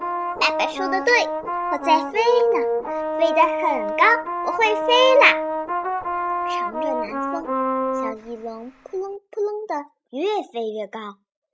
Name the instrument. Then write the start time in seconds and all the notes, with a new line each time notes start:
trombone
0.00 F4
0.39 D#4
0.73 C#4
1.08 D#4
1.45 F4
1.79 C#4
2.12 A#3
2.86 D#4
4.25 F4
4.63 D#4
5.68 F4
5.84 F#4
6.04 F4
6.73 D#4
7.09 C#4
7.45 C4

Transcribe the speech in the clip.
爸爸说的对，我在飞呢，飞得很高，我会飞啦！乘着南风，小翼龙扑棱扑棱的越飞越高。